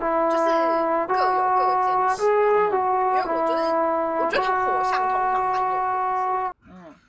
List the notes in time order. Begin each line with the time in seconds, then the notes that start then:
0.00 E4
1.09 F#4
2.18 G#4
2.71 F#4
3.25 E4
4.35 F#4